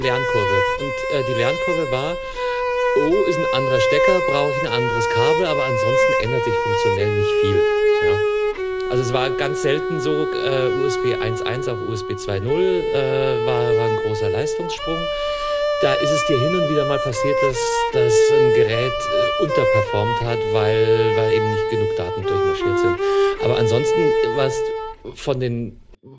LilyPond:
\new Staff \with { instrumentName = "violin" } { \time 4/4 \tempo 4 = 77 b'4 c''2 b'4 | c''2 ais'4 c''4 | ais'4 gis'2 fis'4~ | fis'1 |
a'2. d''4~ | d''2 c''8 ais'8 a'4 | d''4 c''8 ais'8 a'2~ | a'8 g'8 f'8 g'8 a'2 | }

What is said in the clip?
Lernkurve. Und äh, die Lernkurve war, oh, ist ein anderer Stecker, brauche ich ein anderes Kabel, aber ansonsten ändert sich funktionell nicht viel. Ja. Also es war ganz selten so, äh, USB 1.1 auf USB 2.0 äh, war, war ein großer Leistungssprung. Da ist es dir hin und wieder mal passiert, dass, dass ein Gerät äh, unterperformt hat, weil, weil eben nicht genug Daten durchmarschiert sind. Aber ansonsten war es von den